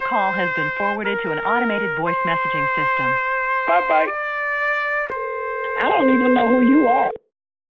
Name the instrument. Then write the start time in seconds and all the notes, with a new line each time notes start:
trumpet
0.00 C5
1.03 A#4
2.05 C5
4.06 D5
5.09 C5